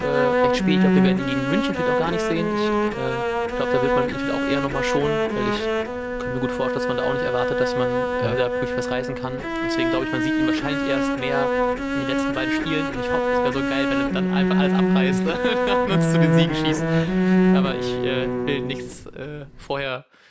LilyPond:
\new Staff \with { instrumentName = "cello" } { \time 4/4 \tempo 4 = 102 b4 fis4 cis'4 b8 a8 | gis4 ais4 b4 cis'4 | b8 a8 gis8 a8 b2~ | b1 |
e'4 dis'4 cis'4 b4 | cis'4 dis'8 cis'8 b4 cis'4 | fis2 b4 e4 | dis8 e8 fis4 b,2 | }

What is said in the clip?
äh, recht spät. Ich glaube, wir werden ihn gegen München vielleicht auch gar nicht sehen. Ich äh, glaube, da wird man ihn vielleicht auch eher nochmal schonen, weil ich können mir gut vorstellen, dass man da auch nicht erwartet, dass man äh, ja. da wirklich was reißen kann. Deswegen glaube ich, man sieht ihn wahrscheinlich erst mehr in den letzten beiden Spielen und ich hoffe, es wäre so geil, wenn er dann einfach alles abreißt und uns zu den Siegen schießt. Aber ich äh, will nichts äh, vorher